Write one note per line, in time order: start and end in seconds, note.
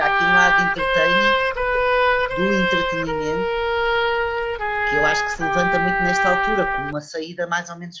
0.00 0.76 G4
0.77 1.54 C5
1.55 2.29 B4
2.29 3.06 C5
3.06 4.59 A#4
4.59 5.36 G#4
5.40 6.93 G4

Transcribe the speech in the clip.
Há aqui um lado entertaining, do entretenimento, que eu acho que se levanta muito nesta altura, como uma saída mais ou menos